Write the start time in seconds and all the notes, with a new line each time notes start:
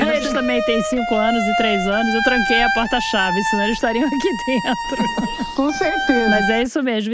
0.00 D#5
0.96 F5
1.91 G5
2.84 A5
3.81 A#5
5.68 G5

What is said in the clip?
Eles também têm cinco anos e três anos. Eu tranquei a porta-chave, senão eles estariam aqui dentro. Com certeza. Mas é isso mesmo.